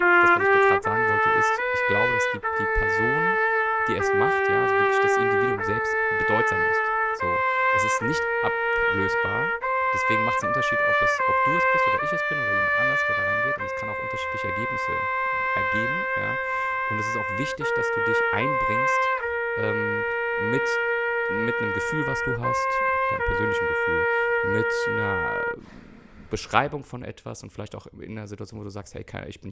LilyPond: \new Staff \with { instrumentName = "trumpet" } { \time 4/4 \tempo 4 = 75 f'8 g'8 a'4 b'4 a'4~ | a'4 g'2 a'4~ | a'4 c''4 ais'2 | c''4 d''4 c''4 d''4~ |
d''4 c''2.~ | c''2 ais'4 c''4 | ais'1 | c''4 ais'2. | }